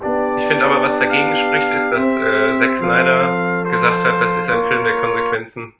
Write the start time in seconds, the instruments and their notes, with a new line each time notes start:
0.00 tuba B3, trombone D4, horn G4, trumpet D5
1.09 trumpet F5
1.93 trombone C4, tuba C4, trumpet E5
2.79 tuba F3, horn A4, trumpet F5
3.64 trombone F4, trumpet C5
4.50 tuba A#3, horn A#4, trumpet C#5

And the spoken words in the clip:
Ich finde aber, was dagegen spricht, ist, dass äh, Zack Snyder gesagt hat, das ist ein Film der Konsequenzen.